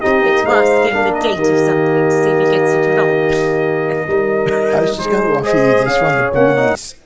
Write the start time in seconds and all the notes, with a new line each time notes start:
0.00 C4 D#4 G4 D#5
0.22 A#3
0.45 G#3 C5 F5
0.92 A#3 D4 A#4
1.14 D#5
1.34 D#3 A#3 G4
4.07 G3 D#4 A#4
4.97 G#3 G#4 C5
5.42 G#4 C5 D#5
5.85 C#4 C#5 F5
6.34 A#3 C#4 F#5
6.55 D#4